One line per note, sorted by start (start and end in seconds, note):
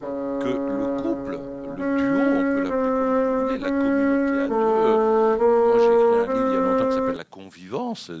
0.01 1.77 C#3
1.77 2.67 C#4
2.68 3.58 C4
3.60 4.49 C#4
4.49 5.37 A3
5.37 6.25 A#3
6.25 7.15 C4